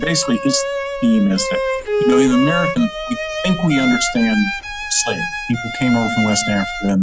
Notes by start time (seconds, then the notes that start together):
0.00 C#5
1.36 C5
1.86 G#4
2.30 C#5
2.77 D#5
3.69 F5
4.15 G5
4.62 G#5
5.53 F5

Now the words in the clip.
basically, his theme is that, you know, in American, we think we understand slavery. People came over from West Africa and